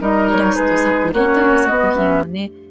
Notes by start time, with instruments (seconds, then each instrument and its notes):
0.00 bassoon G3, clarinet D#4, oboe A#4, flute D#5
0.30 flute C#5
0.55 bassoon G#3, oboe G#4, flute B4
1.12 bassoon A#3, clarinet C#4, oboe F#4, flute C#5
1.66 bassoon B3, clarinet B3, flute D#5
1.95 clarinet C#4, flute E5